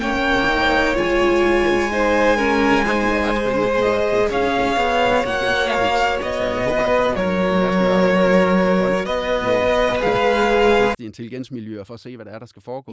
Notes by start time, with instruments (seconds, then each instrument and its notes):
0.00 cello A#3, viola C#4, violin C#5 G5
0.48 viola D#4
0.95 cello G#3, viola F4, violin G#5
1.90 viola D#4, violin C5
2.36 viola C#4, violin A#4
2.85 viola D#4, violin C5
3.35 viola G#4
3.81 violin D#5
4.30 cello C#4, violin C#5 F5
4.76 cello B3
5.24 cello A#3, viola F#4, violin F#5
5.70 violin F5
6.21 cello B3, violin D#5
6.67 violin B4
7.15 cello F#3, violin A#4 C#5
9.05 cello B3, violin B4 D#5
9.99 cello G#3, viola G#4, violin F5